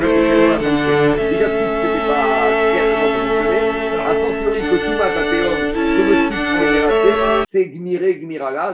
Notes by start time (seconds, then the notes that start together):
0.00 A3 E4 A4 C5
0.59 D3 D4 F#5
1.16 A3 C#4 E5
4.58 D4 F#5
5.73 C#4 E4 A5
6.30 D4 F#5
6.57 A4 D5
6.88 A3 C#5 E5
7.20 G4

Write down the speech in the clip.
C'est clairement et Moshe. Déjà, tzitz, ce n'était pas clair comment ça fonctionnait. A fortiori que Toumat à Théom, que le tzitz, il est mératsé, c'est Gmire, Gmirala,